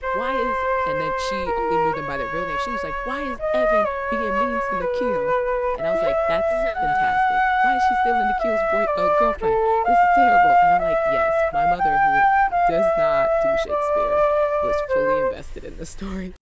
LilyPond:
\new Staff \with { instrumentName = "flute" } { \time 4/4 \tempo 4 = 125 c''2. ais'4 | cis''2. dis''4 | cis''2 b'2 | e''2 fis''2~ |
fis''4. e''4 d''4 a'8~ | a'8 f''2 e''4. | f''8 g''4. f''8 e''4.~ | e''8 d''2~ d''8 c''4 | }